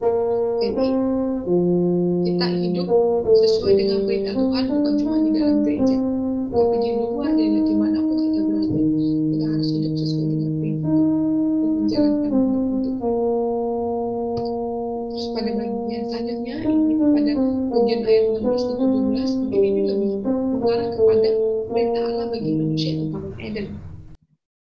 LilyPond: \new Staff \with { instrumentName = "tuba" } { \time 4/4 \tempo 4 = 83 ais4 c'4 f2 | ais8 a8 g4 c'8 d'8 dis'8 d'8 | c'4 ais4 dis'2 | dis2. dis'4~ |
dis'8 d'8 c'4 ais2~ | ais2. dis'8 d'8 | c'8 ais8 a8 b8 c'4 g4 | c'8 ais8 a4 ais4 dis4 | }